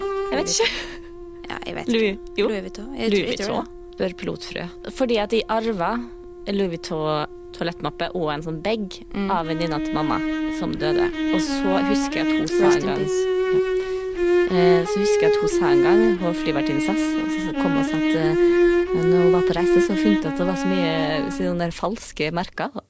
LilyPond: \new Staff \with { instrumentName = "viola" } { \time 4/4 \tempo 4 = 89 g'4 f'2.~ | f'1~ | f'1~ | f'2 dis'2 |
f'8 dis'8 cis'4 dis'8 f'8 fis'4~ | fis'4 f'8 fis'8 gis'4 f'4 | dis'2 cis'8 dis'8 f'4 | fis'4 f'8 dis'8 cis'2 | }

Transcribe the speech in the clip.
Jeg vet ikke. Ja, jeg vet Louis, ikke. jo. Louis Vuitton. Jeg, Louis Vuitton. Bør pilotfrø. Fordi at jeg arva Louis Vuitton toalettmappe og en sånn bag av venninna til mamma som døde. Og så husker jeg at hun sa Rest in peace. ja. Eh, Så husker jeg at hun sa en gang, hun flyvertinne SAS, og så kom hun og sa at eh, når hun var på reise, så funnet at det var så mye sånne der falske merker.